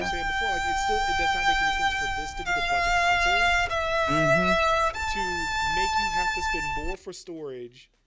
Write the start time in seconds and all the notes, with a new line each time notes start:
0.00 G5
2.45 F5
3.69 E5
4.93 A5